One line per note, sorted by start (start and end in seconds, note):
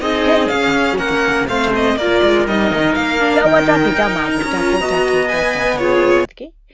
0.00 0.49 C4
0.00 0.49 D#4
0.00 0.98 G#4
0.00 0.48 D#5
0.48 0.98 C#4
0.48 1.48 C#4
0.48 0.97 F5
0.97 1.47 A#3
0.97 1.47 A#4
0.97 1.47 F#5
1.47 1.95 A3
1.47 1.98 C4
1.47 1.98 C5
1.47 1.72 F5
1.75 1.97 D#5
1.95 2.20 A#3
1.95 2.47 F4
1.95 4.80 A#4
1.95 2.46 D5
2.22 2.47 G#3
2.47 2.71 G3
2.47 3.19 D#4
2.47 2.94 D#5
2.71 2.95 D#3
2.94 3.44 A#3
2.94 3.43 F5
3.19 3.40 D4
3.40 3.92 D#3
3.40 4.51 D#4
3.40 4.30 G5
3.92 4.41 D#4
4.30 5.28 A#5
4.43 4.80 C#4
4.56 4.80 F4
4.80 6.25 B3
4.80 5.28 F#4
4.80 5.78 D#5
5.28 5.77 B4
5.28 5.77 G#5
5.77 6.25 F4
5.77 6.25 G#4
5.77 6.25 C#5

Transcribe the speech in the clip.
ဖဲနေအခါကိုတုခုကလဂျူလီယာကီလာစီကောနေလောလောဝတာဖီတာမာဘူးတာကောတာခဲတာတာတာမီအိုနာတကေ